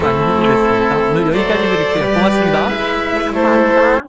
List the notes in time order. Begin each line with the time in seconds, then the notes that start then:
0.00 A3 C4 E4 A4
1.31 F#3 A4 C5 D5
1.98 G3 G4 B4
2.66 G#3 E4 E5
3.31 A3 A4 C5